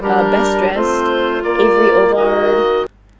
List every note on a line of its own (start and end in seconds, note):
0.00 0.71 G3
0.00 0.74 D4
0.00 0.73 G4
0.00 0.73 A#4
0.72 1.44 A3
0.72 1.42 C4
0.72 2.16 F4
0.72 1.43 C5
1.42 2.84 A#3
1.42 2.16 A#3
1.42 2.14 D5
2.16 2.87 D#3
2.16 2.87 F#4
2.16 2.87 D#5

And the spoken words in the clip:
Uh, best dressed, Avery Ovard.